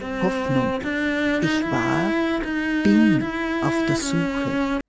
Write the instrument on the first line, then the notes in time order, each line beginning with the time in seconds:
cello
0.00 C4
0.83 D4
1.42 D#4
1.61 E4
2.43 D#4
3.20 E4
4.01 C#4